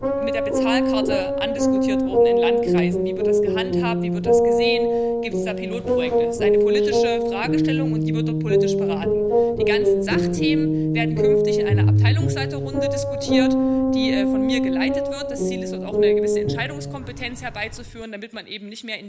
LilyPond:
\new Staff \with { instrumentName = "tuba" } { \time 4/4 \tempo 4 = 113 cis'4 c'4 cis'4 c'4 | ais4 f8 fis8 gis8 fis8 f4 | ais2 fis4 b8 ais8 | gis4 ais4 dis2 |
g4 gis8 ais8 gis8 g8 f8 dis8~ | dis4 gis4 gis,4 cis4 | cis'4 c'2. | cis'4 fis4 gis4 cis4 | }